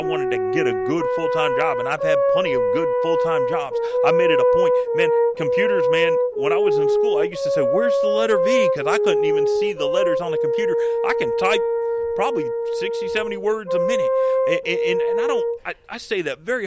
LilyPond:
\new Staff \with { instrumentName = "horn" } { \time 4/4 \tempo 4 = 123 fis'2 b'2 | cis''4 b'2~ b'8 ais'8 | b'2 ais'4 b'4~ | b'4 gis'2 cis''4~ |
cis''4 c''4 gis'2 | c''4 ais'2.~ | ais'1 | c''2 ais'2 | }